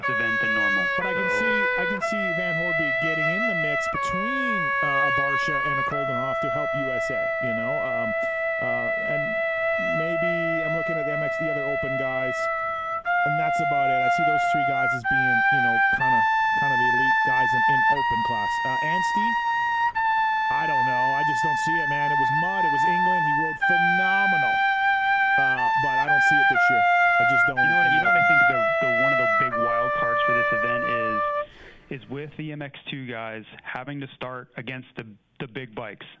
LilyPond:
\new Staff \with { instrumentName = "trumpet" } { \time 4/4 \tempo 4 = 61 cis''4 b'4 e''2 | cis''2 e''2~ | e''1~ | e''4~ e''16 f''2 g''8.~ |
g''16 a''2 ais''4.~ ais''16~ | ais''16 a''2.~ a''8. | g''2 a''8 g''8 f''4 | g''8 f''8 e''4 d''2 | }